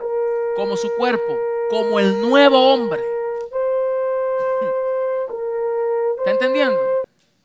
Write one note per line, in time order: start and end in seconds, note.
0.00 3.51 A#4
3.51 5.28 C5
5.29 6.18 A#4
6.18 7.04 C5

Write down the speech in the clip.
como su cuerpo, como el nuevo hombre. ¿Está entendiendo?